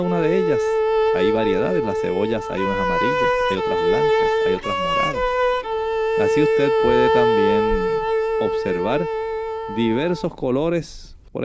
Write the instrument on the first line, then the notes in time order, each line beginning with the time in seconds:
violin
0.00 A4
2.56 B4
3.56 A4
4.63 C#5
5.14 B4
5.63 A4